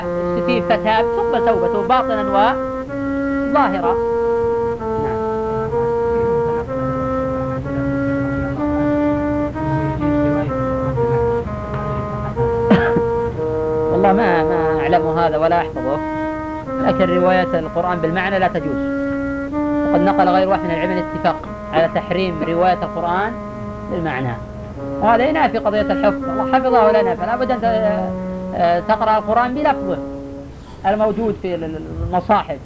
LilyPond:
\new Staff \with { instrumentName = "bassoon" } { \time 4/4 \tempo 4 = 63 f4 ais4 c'4 cis'4 | ais4 a4 ais4 c'4 | cis'4 d'4 dis'8 d'8 c'8 ais8 | gis4 ais4 dis2~ |
dis8 dis'4 c'4 gis4 cis'8~ | cis'8 d'4 dis'4 gis4.~ | gis2 cis4 cis'8 c'8 | ais8 gis8 fis4 gis4 cis4 | }